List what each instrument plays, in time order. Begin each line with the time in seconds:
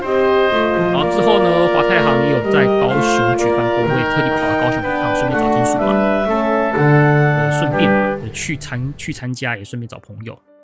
0.00 double bass C4, horn G4, oboe C5, clarinet D#5
0.51 double bass A3, horn F4
0.77 double bass F3
0.98 double bass A#3, oboe A#4, clarinet D5
1.94 double bass A3
2.42 double bass G3, horn G4, clarinet D#5
2.88 double bass A3, horn F4, oboe C5, clarinet F5
3.36 double bass A#3, oboe A#4, clarinet D5
3.86 double bass D#3, horn D#4, clarinet G5
4.37 double bass D#4
4.82 double bass B3, horn D4, oboe B4
5.30 double bass A3, oboe F#4, clarinet F#5
5.77 double bass G3, oboe B4, clarinet E5
6.25 double bass A3, horn C#4, oboe A4
6.74 double bass D3, horn D4, clarinet F#5
7.71 double bass G3, oboe G4, clarinet B4